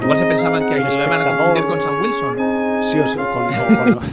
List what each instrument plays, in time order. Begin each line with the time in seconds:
0.00 tuba C4, trombone D#4, horn G#4, trumpet D#5
0.38 trumpet F5
0.60 trumpet F#5
0.77 trombone C#4, tuba C#4, trumpet F5
1.56 trumpet C#5
2.36 tuba C4, trombone D#4, trumpet G#5
3.16 tuba C#4, trombone F4, trumpet F5
3.55 trombone G4, horn A#4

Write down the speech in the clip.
Igual se pensaban que lo iban a confundir con Sam Wilson. Sí, o, con,